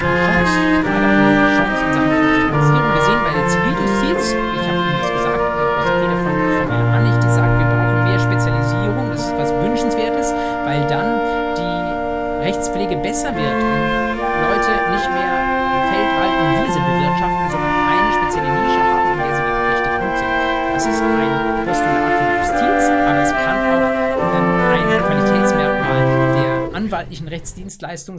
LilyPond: <<
  \new Staff \with { instrumentName = "flute" } { \time 4/4 \tempo 4 = 72 c''4 ais'4 dis''4 d''4 | c''2 d''4 c''4 | ais'2. f''4~ | f''1~ |
f''4 g''2. | a''4 ais''4 a''4 g''4~ | g''2 f''2 | e''4 d''2 c''4 | }
  \new Staff \with { instrumentName = "oboe" } { \time 4/4 gis'4 g'4. a'8 ais'4 | a'8 ais'8 c''4. ais'4 a'8 | f'2. ais'4~ | ais'1 |
c''4 d''4 c''2~ | c''4 d''4 a'4 d''4 | c''4 ais'4 a'4 g'4~ | g'4 a'4 g'2 | }
  \new Staff \with { instrumentName = "cello" } { \time 4/4 f'8 dis'8 d'4 dis'4 f'4~ | f'2.~ f'8 dis'8 | d'1~ | d'1 |
f'2. e'4 | f'1 | e'2 f'4 d'4 | c'4. b16 a16 b4 e'4 | }
  \new Staff \with { instrumentName = "double bass" } { \time 4/4 f4 g4 c'4 d8 dis8 | f8 g8 a8 f8 ais4 f4 | ais,2. ais4~ | ais1 |
a4 ais4 c'2 | f4 d'4 c'4 ais4~ | ais4 a4 d'4 b4 | c'4 f4 g4 c4 | }
>>